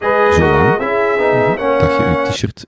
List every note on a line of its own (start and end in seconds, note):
0.01 0.78 G#3
0.01 0.40 G#4
0.01 0.38 B4
0.01 0.79 D#5
0.38 0.79 F#4
0.38 0.78 A#4
0.78 1.18 C#4
0.78 1.18 E4
0.78 1.57 G#4
0.78 1.57 E5
1.18 1.57 B3
1.18 1.58 D#4
1.57 2.36 A#3
1.57 2.36 C#4
1.57 2.36 C#5
1.57 2.36 F#5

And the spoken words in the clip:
zolang Mhm. dat je je t-shirt